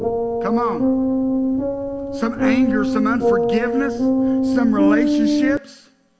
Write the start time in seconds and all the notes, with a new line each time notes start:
0.00 A#3
0.79 C4
1.57 C#4
2.39 C4
3.20 A#3
3.99 C4
4.75 D4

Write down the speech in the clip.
Come on. Some anger, some unforgiveness some relationships,